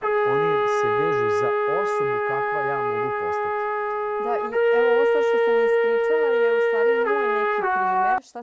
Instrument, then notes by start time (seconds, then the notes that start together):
trombone
0.02 G#4
4.51 A#4
7.06 G#4
7.62 F#4